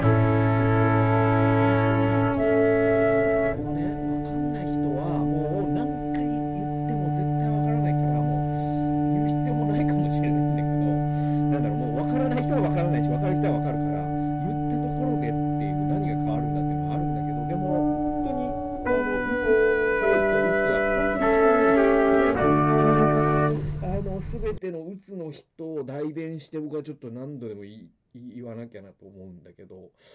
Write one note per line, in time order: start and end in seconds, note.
0.00 2.36 A2
0.00 3.53 C#4
0.00 2.35 E4
0.00 2.36 A4
2.35 3.54 A3
2.35 18.82 A4
2.35 3.54 E5
3.54 17.68 D3
3.54 21.19 D4
3.54 20.00 F#5
17.68 18.22 D4
18.22 18.80 C#4
18.85 19.42 B3
18.85 21.20 B4
19.42 20.01 A3
20.00 21.18 G3
20.00 22.35 E5
21.19 22.37 A3
21.19 22.36 C#4
21.19 21.76 A4
21.76 22.35 G4
22.35 23.58 D3
22.35 23.54 A3
22.35 23.53 F#4
22.35 23.54 D5